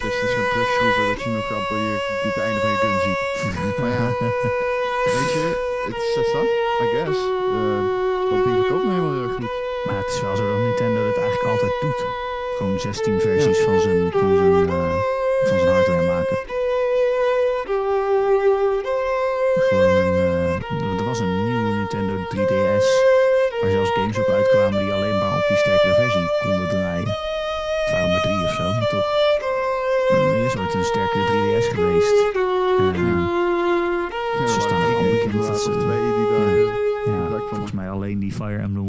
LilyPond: \new Staff \with { instrumentName = "violin" } { \time 4/4 \tempo 4 = 51 b'4 cis''2 b'4~ | b'4 ais'4 fis'2 | b'2. a'4 | g'8 c''4. b'4 g'4 |
c''4. ais'4. c''4 | ais'8 c''8 d''2 dis''4~ | dis''8 d''8 c''4 ais'4 gis'8 fis'8 | f'4 ais'4 gis'2 | }